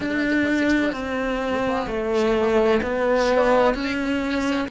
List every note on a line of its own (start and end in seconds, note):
0.00 0.92 D4
0.92 1.86 C4
1.87 2.80 A3
2.82 3.74 B3
3.74 4.68 C#4